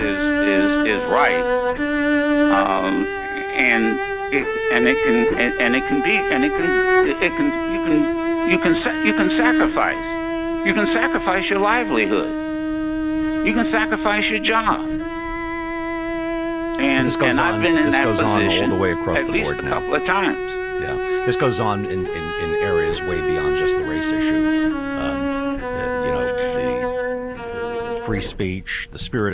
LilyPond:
\new Staff \with { instrumentName = "cello" } { \time 4/4 \tempo 4 = 68 d'4 b4 d'4 g'4~ | g'4 a'4 g'4. fis'8 | e'2 dis'4 e'4~ | e'4 dis'2.~ |
dis'4 e'2.~ | e'2 fis'2~ | fis'4 gis'4 fis'4 dis'4 | cis'4 b2 ais4 | }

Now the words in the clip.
is is is right. Um, and it and it can and it can be and it can it can you can you can you can sacrifice. You can sacrifice your livelihood. You can sacrifice your job and, and I've been in this that goes position on all the way across the board a now. couple of times. Yeah, this goes on in, in, in areas way beyond just the race issue. Um, uh, you know, the, the, free speech, the spirit